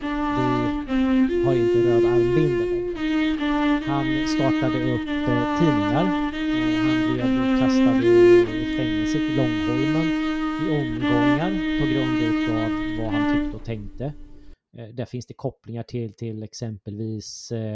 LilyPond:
\new Staff \with { instrumentName = "viola" } { \time 4/4 \tempo 4 = 142 d'2 c'4 f'4~ | f'2. dis'4 | d'4 dis'2. | d'2. dis'4~ |
dis'4 c'2 f'4 | dis'1~ | dis'2 d'4 dis'4~ | dis'2. d'4 | }